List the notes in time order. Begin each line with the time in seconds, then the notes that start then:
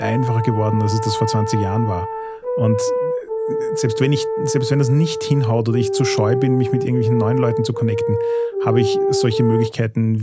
0.00 A4
2.43 B4
3.27 A4
5.68 G4
6.89 A4
7.73 A#4
8.52 G4
9.29 A4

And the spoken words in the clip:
einfacher geworden, als es das vor 20 Jahren war. Und selbst wenn ich, selbst wenn das nicht hinhaut oder ich zu scheu bin, mich mit irgendwelchen neuen Leuten zu connecten, habe ich solche Möglichkeiten